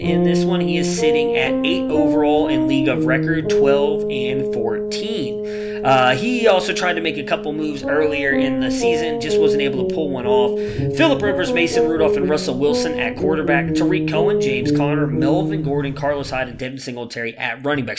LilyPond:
\new Staff \with { instrumentName = "tuba" } { \time 4/4 \tempo 4 = 123 f2 ais4 c'4 | d'4 dis'4 dis4 gis4~ | gis1~ | gis1 |
cis'4 c'4 ais4 gis4 | fis4 gis4 cis4 cis'8 b8 | ais8 gis8 fis4 b4 fis8 e8 | dis4 gis4 d4 dis4 | }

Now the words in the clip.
in this one. He is sitting at 8 overall in league of record, 12 and 14. Uh, he also tried to make a couple moves earlier in the season, just wasn't able to pull one off. Philip Rivers, Mason Rudolph, and Russell Wilson at quarterback, Tarik Cohen, James Conner, Melvin Gordon, Carlos Hyde, and Devin Singletary at running back.